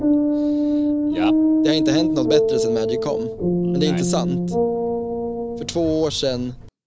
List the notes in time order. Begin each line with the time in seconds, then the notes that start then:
0.00 D4
1.11 D#4
2.24 A3
3.41 F3
4.51 A#3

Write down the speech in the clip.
Ja. Det har inte hänt något bättre sedan Magic kom. Men det är Nej. inte sant. För två år sedan